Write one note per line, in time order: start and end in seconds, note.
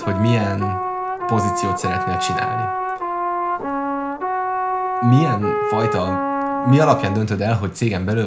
0.00 0.60 E4
0.60 1.20 F#4
1.20 1.80 F4
1.82 3.00 F#4
3.00 3.60 F4
3.62 4.20 C#4
4.20 5.40 F#4
5.41 6.01 G#4
6.01 7.21 C#4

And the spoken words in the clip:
hogy milyen pozíciót szeretnél csinálni? Milyen fajta, mi alapján döntöd el, hogy cégen belül